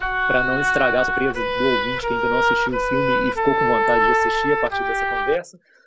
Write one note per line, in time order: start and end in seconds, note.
0.00 1.34 F#4
1.34 2.02 B4
2.02 2.69 A#4
2.72 3.35 B4
3.35 4.70 A4
4.70 5.37 G4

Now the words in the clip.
para não estragar a surpresa do ouvinte que ainda não assistiu o filme e ficou com vontade de assistir a partir dessa conversa,